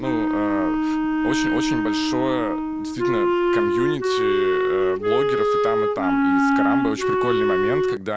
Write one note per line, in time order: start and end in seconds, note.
0.00 2.97 D#4
2.97 3.97 F4
3.97 4.97 F#4
4.99 5.96 G#4
5.96 6.96 C#4
6.97 7.97 F#4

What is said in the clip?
ну, а, очень-очень большое, действительно, комьюнити э, блогеров и там, и там. И с Карамбой очень прикольный момент, когда